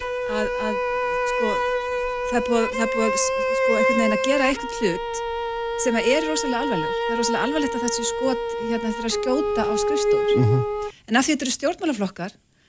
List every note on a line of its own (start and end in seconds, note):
0.00 2.71 B4
2.71 4.53 C5
4.54 9.09 A#4
9.09 10.90 G#4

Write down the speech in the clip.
að, að sko, það er búið, það er búið sko, að gera eitthvað hlut sem er rosalega alvarlegur. Það er rosalega alvarlegt að það sé skot hérna fyrir að skjóta á skrifstofur. Mm -hmm. En af því þetta eru stjórnmálaflokkar,